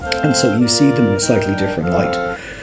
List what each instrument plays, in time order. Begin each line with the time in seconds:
0.00 bassoon A3, horn C4, clarinet C5 F5
0.59 bassoon A#3, horn F4, clarinet A#4 D5
1.20 bassoon D#3, horn D#4, clarinet G5
1.49 horn D4
1.78 bassoon F3, horn C4, clarinet A4 F5